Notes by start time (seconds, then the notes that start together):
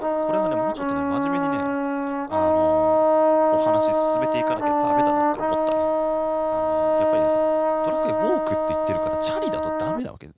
0.00 D#4
0.76 C#4
2.30 D#4
4.59 D4
5.39 D#4